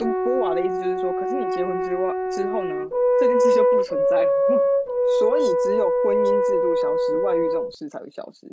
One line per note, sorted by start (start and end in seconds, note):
0.00 2.90 F#4
2.91 3.88 B4
3.88 4.85 C#5
4.86 7.75 B4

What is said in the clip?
波瓦的意思就是说，可是你结婚之外之后呢，这件事就不存在了。所以只有婚姻制度消失，外遇这种事才会消失。